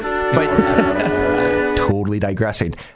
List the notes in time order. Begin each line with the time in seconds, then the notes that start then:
0.00 D4 F#4 A4
0.48 C#4
0.94 B3 G#4 B4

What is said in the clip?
But totally digressing.